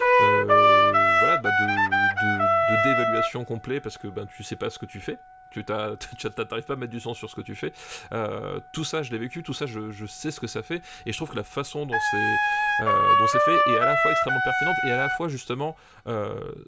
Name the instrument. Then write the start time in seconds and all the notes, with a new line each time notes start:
trumpet
0.00 B4
0.48 D5
0.93 E5
1.44 F#5
1.67 G5
1.76 A5
1.90 G5
2.16 F#5
2.38 E5
3.32 F#5
11.91 G#5
12.85 C#5
13.32 D5
13.80 E5
14.27 F#5